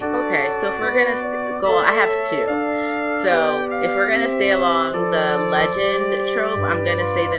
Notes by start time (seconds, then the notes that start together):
0.00 D4 F#4 A4 D5
0.38 C#4
0.80 B3 B4
1.21 D5
1.63 A3 A4 E5
2.05 C#5
2.45 D4 D5 F5
3.27 B3 G4 G5
3.70 F5
4.10 C4 C5 E5
4.91 F3 A4 D5
5.74 G3 G4
6.55 G2 B4
6.98 F4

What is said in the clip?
Okay, so if we're gonna st- go on, I have two. So if we're gonna stay along the legend trope, I'm gonna say the